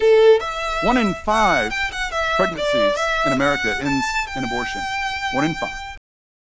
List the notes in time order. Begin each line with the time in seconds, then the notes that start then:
0.00 A4
0.39 E5
1.30 F#5
1.69 G5
1.91 F#5
2.11 E5
2.57 D5
2.96 E5
3.39 F#5
3.85 A5
4.26 G5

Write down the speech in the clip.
One in five pregnancies in America ends in abortion. One in five.